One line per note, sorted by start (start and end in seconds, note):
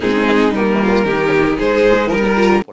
0.00 0.51 G#3
0.00 0.54 C4
0.00 0.79 D#4
0.00 0.53 G#4
0.51 1.04 G3
0.51 1.05 A#3
0.51 1.59 A#4
0.81 1.05 F4
1.04 1.57 D#3
1.04 2.36 D#4
1.04 1.57 G4
1.57 2.10 G#3
1.57 2.10 G#4
1.57 2.08 C5
2.08 2.62 G3
2.08 2.61 A#4
2.08 2.62 A#4
2.36 2.62 F4